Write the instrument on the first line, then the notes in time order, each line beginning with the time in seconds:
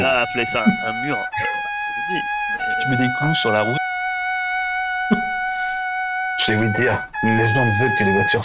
trumpet
0.00 F#5
1.31 G#5
2.58 F#5
7.13 G#5